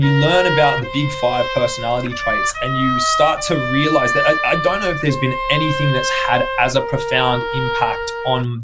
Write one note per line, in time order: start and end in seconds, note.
0.02 0.82 A#4
0.82 2.09 C5
2.10 2.52 D5
2.54 3.36 D#5
3.36 5.05 D5
5.07 6.74 C5
6.74 8.43 A#4